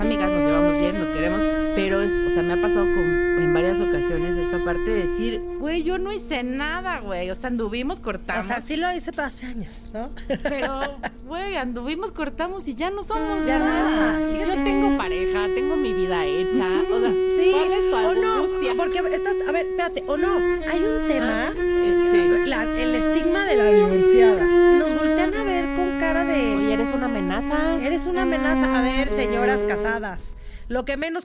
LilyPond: \new Staff \with { instrumentName = "viola" } { \time 4/4 \tempo 4 = 64 d'4 dis'4 f'2~ | f'2 ais2~ | ais1~ | ais2 dis'4. cis'8 |
fis'1~ | fis'4. f'8 dis'4 f'4 | dis'4 gis'8 fis'8 f'8 dis'8 cis'4~ | cis'2 c'4 gis4 | }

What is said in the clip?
amigas, nos llevamos bien, nos queremos, pero es, o sea, me ha pasado con, en varias ocasiones esta parte de decir, güey, yo no hice nada, güey, o sea, anduvimos, O cortamos, sea, sí lo hice hace años, ¿no? pero, güey, anduvimos, cortamos y ya no somos Ya nada. Yo que- tengo pareja, tengo mi vida hecha. O sea, Sí. ¿cuál es tu o no, angustia? porque estás, a ver, espérate, o no, hay un tema, es- sí. la- el estigma de la divorciada. Nos voltean a ver con cara de, Oye, eres una amenaza. eres una amenaza. A ver, señoras casadas, lo que menos